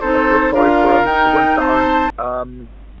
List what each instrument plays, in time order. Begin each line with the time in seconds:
0.00 bassoon C4, clarinet D#4, oboe A4, flute C5
0.52 bassoon D4, clarinet F4, oboe A#4, flute F5
1.04 bassoon D#4, clarinet D#4, flute G5
1.57 bassoon C4, oboe C5, flute A5